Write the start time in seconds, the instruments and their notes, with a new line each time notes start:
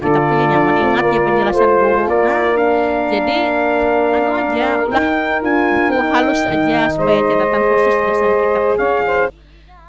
0.00 tuba D3, horn F4, saxophone A4, trumpet D5
0.52 tuba D4
0.80 tuba C4
0.99 tuba A#3, saxophone A#4
1.50 tuba A3, saxophone C5
1.56 trumpet C5
2.06 tuba A#3, saxophone A#4, trumpet D5
2.56 horn D4, trumpet F5
4.90 horn D#4, tuba D#4, trumpet G5
5.42 tuba D4, horn F4, trumpet G#5
5.91 tuba D#4, horn D#4, trumpet G5
6.47 tuba D#3
6.97 tuba G#3, saxophone C5, trumpet D#5
7.49 horn G#4
8.77 tuba C#4, saxophone C#5, trumpet F5
9.06 saxophone C5